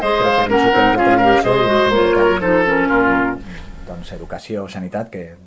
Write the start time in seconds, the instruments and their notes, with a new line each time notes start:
0.00 bassoon G#3, clarinet G#4, oboe C5, flute D#5
0.23 flute F5
0.47 bassoon A#3, clarinet C#4, oboe A#4, flute F#5
0.71 bassoon C4, clarinet D#4
0.95 bassoon C#4, clarinet F4, oboe G#4, flute F5
1.17 clarinet G4, oboe A#4
1.42 bassoon G#3, clarinet G#4, oboe C5, flute D#5
1.66 clarinet F#4
1.89 bassoon A#3, clarinet F4, flute C#5
2.16 oboe A#4
2.39 bassoon F3, clarinet D#4, oboe A4, flute C5
2.65 clarinet C#4, flute A#4
2.88 bassoon A#2, oboe F4